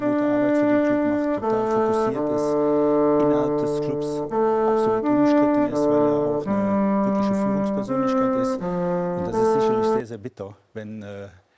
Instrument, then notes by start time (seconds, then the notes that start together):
bassoon
0.00 D4
1.41 A3
2.13 D3
4.30 A3
5.01 D4
5.69 D3
6.44 G3
7.86 C4
8.59 F3
9.31 A3